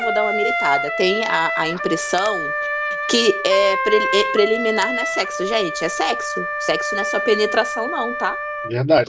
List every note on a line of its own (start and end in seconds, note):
0.00 0.87 F5
0.87 1.74 E5
1.78 3.50 D5
3.50 4.36 C5
4.36 5.23 E5
5.23 8.71 D5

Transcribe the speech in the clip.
vou dar uma militada. Tem a, a impressão que é, pre- é preliminar não é sexo, gente. É sexo. Sexo não é só penetração, não, tá? Verdade.